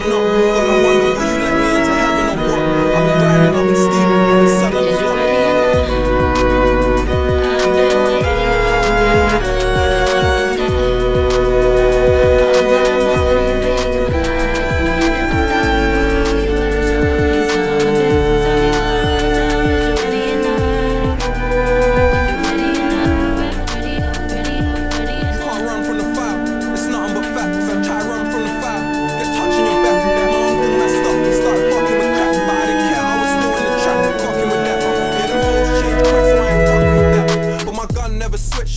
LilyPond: <<
  \new Staff \with { instrumentName = "violin" } { \time 4/4 \tempo 4 = 51 dis''4 e''4 dis''4 cis''4 | dis''4 b'4 dis''4 f''4 | fis''4 dis''2. | g''2 fis''2~ |
fis''2 g''2 | fis''1 | a''2. gis''4~ | gis''4 fis''4. e''4. | }
  \new Staff \with { instrumentName = "violin" } { \time 4/4 b'4. ais'8 b'4 ais'4 | b'4 fis'4 b'2 | cis''4 b'2.~ | b'4 a'2.~ |
a'2 b'4 a'4~ | a'1~ | a'4 d''4 b'2 | cis''2 b'2 | }
  \new Staff \with { instrumentName = "viola" } { \time 4/4 gis'8 fis'8 e'4 fis'2~ | fis'4 dis'4 fis'4 gis'4 | fis'1 | e'2 d'2~ |
d'2. e'4 | d'1~ | d'4 f'8 fis'4. e'4~ | e'2 dis'4 gis'4 | }
  \new Staff \with { instrumentName = "cello" } { \time 4/4 gis4 cis'4 dis8 e8 fis4 | b4 b,4 b4 ais8 gis8 | ais4 b2. | e'4 cis'4 d'4 d4 |
d'4 c'4 b4 cis'4 | d'1~ | d'2 dis'4 e'8 dis'8 | cis'8 b8 a4 b4 e4 | }
>>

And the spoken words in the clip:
not. God, I wonder, will you let me into heaven or what? I've been riding, I've been stealing, I've been selling Is a you lot. ready or from the fire, it's nothing but facts. Try run from the fire, get touching your back. My uncle messed up, he started fucking with crack. But I didn't care, I was still in the trap, fucking with that. Yeah, them hoes change quick, so I ain't fucking with that. But my gun never switched,